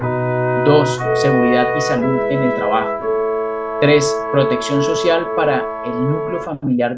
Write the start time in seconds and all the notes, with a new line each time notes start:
0.00 B2 D#4 F#4 B4
0.97 A3 F#4 B4 D#5
1.98 G#3 E4 E5
3.00 A3 A4 C#5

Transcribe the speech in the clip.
Dos, seguridad y salud en el trabajo. Tres, protección social para el núcleo familiar